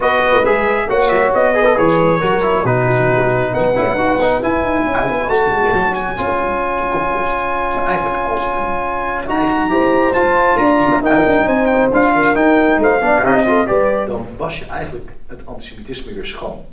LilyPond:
<<
  \new Staff \with { instrumentName = "trumpet" } { \time 4/4 \tempo 4 = 136 dis''4 e''4 fis''8 e''8 dis''4 | cis''2 b'2 | fis''2 gis''2 | a''4. gis''2~ gis''8~ |
gis''1~ | gis''4 ais''2 a''4 | ais''4 g''4 gis''8 g''8 f''4 | g''4 f''4 dis''4 d''4 | }
  \new Staff \with { instrumentName = "horn" } { \time 4/4 b'2 cis''4. b'8~ | b'4 ais'4 fis'2 | b'2. cis''4~ | cis''1~ |
cis''1~ | cis''2 c''2 | d''4 ais'4 c''4. ais'8~ | ais'4 c''8 d''8 g'8 a'8 b'4 | }
  \new Staff \with { instrumentName = "trombone" } { \time 4/4 fis'4 gis'4 fis'4. gis'16 a'16 | gis'4 fis'8 e'8 dis'2~ | dis'8 e'8 fis'8 dis'8 e'2 | fis'2 f'2~ |
f'1~ | f'4 fis'4 g'4 f'4~ | f'4 dis'2 f'4 | dis'4. d'8 dis'8 f'8 g'4 | }
  \new Staff \with { instrumentName = "tuba" } { \time 4/4 b4 gis4 ais4 b4 | e4 fis4 b,2 | b8 cis'8 dis'8 b8 e'8 dis'8 cis'8 b8 | a8 gis8 fis4 cis'2~ |
cis'1~ | cis'4 dis'4 e'4 f'4 | d'4 dis'8 d'8 c'4 d'4 | dis'4 a8 b8 c'4 g4 | }
>>